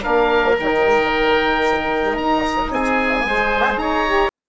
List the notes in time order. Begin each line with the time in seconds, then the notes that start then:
0.00 D4 A#4 F5
0.06 A#3
0.58 D#3 D#4 G5
2.17 D#4 A#5
2.71 C4 G#4 G#5
3.24 G#3 G#4 C5
3.76 D#4 C#5 A#5
4.06 G4